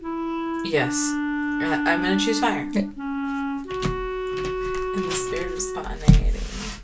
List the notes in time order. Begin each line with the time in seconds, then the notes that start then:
0.00 E4
0.72 D4
2.95 C#4
3.65 F#4